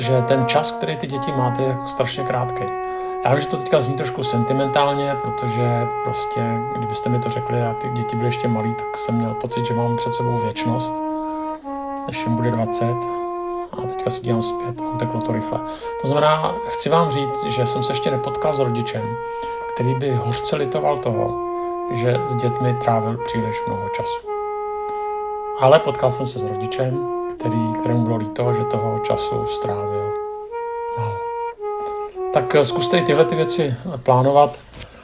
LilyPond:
\new Staff \with { instrumentName = "saxophone" } { \time 4/4 \tempo 4 = 57 ais4 cis'4 fis'2 | gis'1~ | gis'4 ais'4 dis'4 cis'8 dis'8 | f'4 fis'8 f'8 dis'4 ais'4 |
gis'2 ais'4 gis'8 fis'8 | f'4 gis'4 ais'4 gis'4~ | gis'4 fis'8 f'8 dis'4 gis'4~ | gis'4 ais'4 gis'8 fis'8 f'4 | }